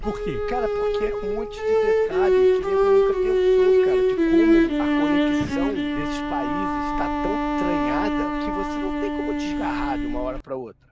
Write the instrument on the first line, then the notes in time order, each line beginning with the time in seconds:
viola
0.03 G#4
1.57 A4
2.09 F#4
2.63 G4
3.13 F#4
4.17 E4
4.69 D4
5.48 C#4
5.75 D4